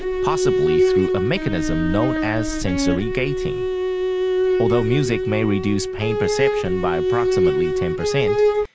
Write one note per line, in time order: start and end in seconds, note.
0.00 1.33 F#4
1.35 2.65 D#4
2.65 2.98 C#4
3.00 5.99 F#4
5.99 6.65 G#4
6.65 7.98 F#4
7.98 8.65 G#4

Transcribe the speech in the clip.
possibly through a mechanism known as sensory gating. Although music may reduce pain perception by approximately 10%,